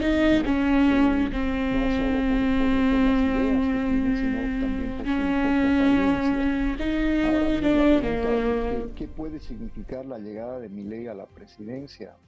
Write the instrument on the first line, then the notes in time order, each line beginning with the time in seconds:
viola
0.00 D#4
0.45 C#4
1.31 C4
5.04 C#4
6.79 D#4
7.62 D4
8.02 A#3